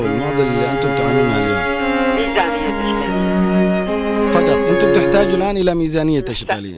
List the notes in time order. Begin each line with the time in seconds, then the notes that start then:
0.00 C#3 C#4 G#4 F5
1.46 C#4
1.80 C4
2.23 A#3 A#4
2.65 G#3
3.06 F#3 D#5
3.84 G#3 C4 G#4
4.26 C#5
4.66 C#3 F4